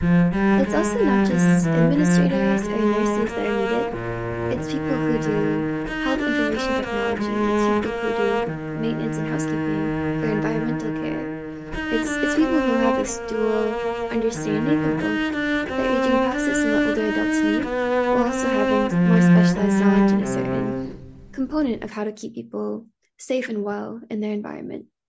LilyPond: \new Staff \with { instrumentName = "cello" } { \time 4/4 \tempo 4 = 92 f8 g8 gis8 g8 f8 e8 f8 g8 | gis4 ais4 ais,4 dis4~ | dis4 dis'8 d'8 c'8 ais8 gis4 | ais4 dis2.~ |
dis2 dis'8 d'8 c'4 | ais2 dis4 dis'8 d'8 | c'4 d'4 dis'4 b4 | c'4 f4 g4 c4 | }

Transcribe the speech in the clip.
it's also not just administrators or nurses that are needed. It's people who do health information technology. It's people who do maintenance and housekeeping or environmental care. It's it's people who have this dual understanding of both the aging process and what older adults need, while also having more specialized knowledge in a certain component of how to keep people safe and well in their environment.